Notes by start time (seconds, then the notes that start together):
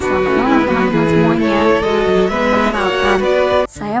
0.00 B3 D4 F#4 B4
0.24 A3 C#4
0.44 G#3 B3 E4
0.67 F#3 F#4
0.91 E3 E4 G#4
1.37 A3 A4 C#5
1.82 G#3 F#4 D#5
2.06 F#3
2.27 G#3 B3 B4 E5
2.72 A#3 F#4 C#5 F#5
3.18 B3 B4 D5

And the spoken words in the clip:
selamat malam teman-teman semuanya. Perkenalkan, saya